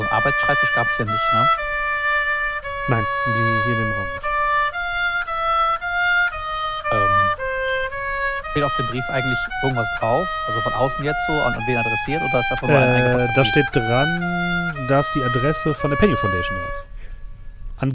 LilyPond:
\new Staff \with { instrumentName = "oboe" } { \time 4/4 \tempo 4 = 114 d''2 e''4 d''4~ | d''4 cis''2. | d''4 f''4 e''4 f''4 | dis''4 d''4 c''4 cis''4 |
dis''4 f''4 fis''8 f''8 dis''4~ | dis''4 f''4 gis''4 g''4 | gis''4 g''4 fis''4 f''4 | dis''2 cis''2 | }